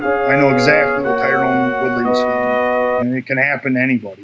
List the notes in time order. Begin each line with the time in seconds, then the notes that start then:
0.00 C#4 G#4 C#5 F5
0.53 B3
1.03 A#3 F#4 F#5
2.04 B3 B4 D#5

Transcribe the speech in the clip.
I know exactly what Tyron Woodley was feeling. And it can happen to anybody.